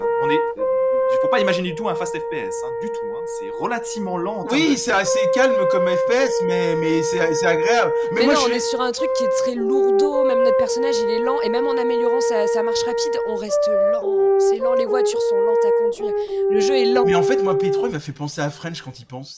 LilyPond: \new Staff \with { instrumentName = "horn" } { \time 4/4 \tempo 4 = 107 ais'4 c''2 ais'4~ | ais'1~ | ais'4 c''2 ais'4~ | ais'1 |
c''4 g'4 c''4 ais'4~ | ais'1 | d''4 g'4 c''8 gis'8 ais'4~ | ais'8 gis'8 g'2. | }